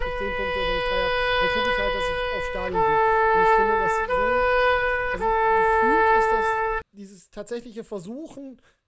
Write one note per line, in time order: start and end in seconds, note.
0.00 2.71 B4
2.73 4.08 A4
4.08 5.17 B4
5.19 6.82 A4